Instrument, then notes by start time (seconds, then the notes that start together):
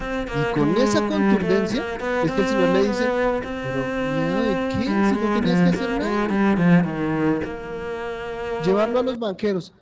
cello
0.00 C4
0.27 A#3
0.57 G#3
1.12 G3
1.41 A3
1.74 A#3
2.00 B3
2.28 C4
2.85 B3
3.43 C4
4.86 G3
5.14 G#3
5.44 F3
5.75 A#3
6.01 G#3
6.29 G3
6.57 F3
6.84 D#3
7.44 A#3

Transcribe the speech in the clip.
Y con esa contundencia es que el Señor le dice, pero miedo de qué si no tenías que hacer nada llevarlo a los banqueros.